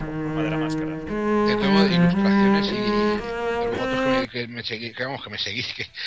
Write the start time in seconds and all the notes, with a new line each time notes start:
0.00 D#3
1.09 G#3
1.61 G3
1.88 F3
2.13 G3
2.71 G#3
3.19 A#3
3.77 C4